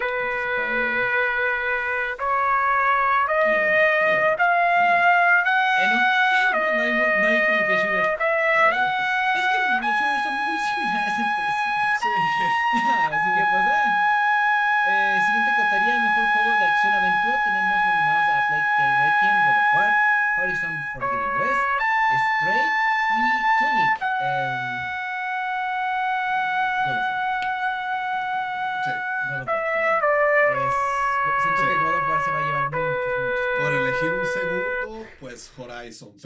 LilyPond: \new Staff \with { instrumentName = "trumpet" } { \time 4/4 \tempo 4 = 55 b'2 cis''4 dis''4 | f''4 fis''4 dis''4. e''8 | fis''4 gis''2 ais''4 | gis''1~ |
gis''2.~ gis''16 cis''8. | a''2 fis''2~ | fis''2. e''8 d''8 | cis''2 b'2 | }